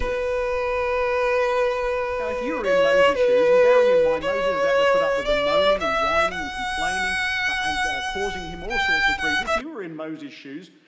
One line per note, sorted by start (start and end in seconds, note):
0.00 2.63 B4
2.64 3.15 C#5
3.15 4.20 B4
4.21 5.25 C#5
5.25 5.78 D5
5.80 6.30 E5
6.30 8.67 F#5
8.69 9.18 G5
9.18 9.44 F#5
9.46 9.60 E5